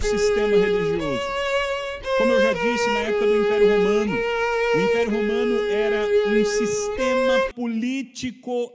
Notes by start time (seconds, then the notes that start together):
0.02 G#4
0.99 C#5
2.03 C5
2.54 A#4
3.05 G#4
4.07 A#4
5.09 G#4
6.97 C5